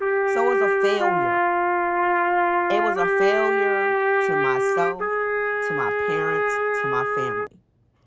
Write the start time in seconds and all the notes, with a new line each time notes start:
0.00 G4
1.00 F4
2.95 G4
4.99 G#4